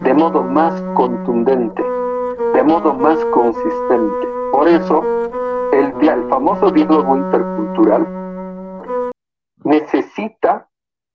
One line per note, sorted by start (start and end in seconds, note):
0.00 1.73 F#3
1.75 2.34 B3
2.37 2.64 A#3
2.64 2.93 G#3
2.97 3.52 A#3
3.52 4.70 B3
4.70 4.99 F#3
4.99 5.28 A#3
5.30 5.89 B3
5.91 6.49 B2
6.49 8.84 F#3
8.85 9.12 B3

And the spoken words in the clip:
de modo más contundente, de modo más consistente. Por eso, el, famoso diálogo intercultural necesita